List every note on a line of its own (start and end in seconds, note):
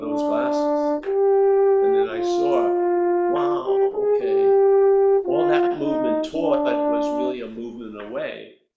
0.00 1.03 D4
1.03 2.09 G4
2.09 3.65 F4
3.65 3.91 G4
3.93 4.19 G#4
4.19 5.24 G4
5.24 5.76 F4
5.76 6.28 D#4
6.33 7.38 D4